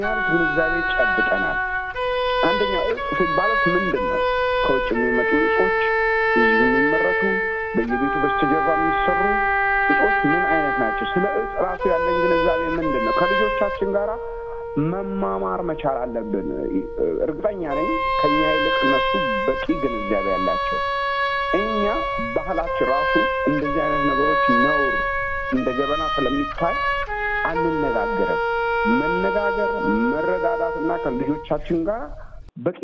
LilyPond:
\new Staff \with { instrumentName = "oboe" } { \time 4/4 \tempo 4 = 61 fis'2 b'4 cis''4 | b'4 a'2. | g'1 | b'4 c''4 ais'2~ |
ais'2 c''2 | cis''2. c''4 | cis''2 dis''4 cis''8 gis'8 | ais'1 | }